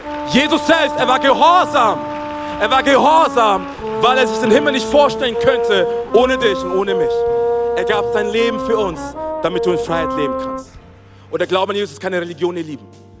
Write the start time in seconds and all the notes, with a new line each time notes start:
0.00 D4
3.01 C#4
3.78 A3
5.29 A#3
6.09 C4
6.83 A#3
8.35 C4
8.95 C#4
9.14 D#4
9.48 A#3
9.89 C4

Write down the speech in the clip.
Jesus selbst, er war gehorsam. Er war gehorsam, weil er sich den Himmel nicht vorstellen könnte ohne dich und ohne mich. Er gab sein Leben für uns, damit du in Freiheit leben kannst. Und der Glaube an Jesus ist keine Religion, ihr Lieben.